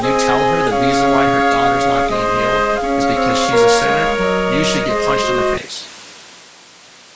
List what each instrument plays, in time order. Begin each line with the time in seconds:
0.00 bassoon C4, clarinet G#4, oboe D#5, flute G#5
0.70 bassoon C#4, oboe C#5, flute F5
2.08 bassoon G#3, oboe C5, flute D#5
2.76 bassoon C#4, flute F5
2.82 oboe C#5
3.14 bassoon C4
3.50 bassoon A#3, clarinet A#4
3.83 bassoon G#3
4.17 bassoon F#3, flute D#5
4.86 bassoon G#3, clarinet G#4, oboe C5
5.23 clarinet F#4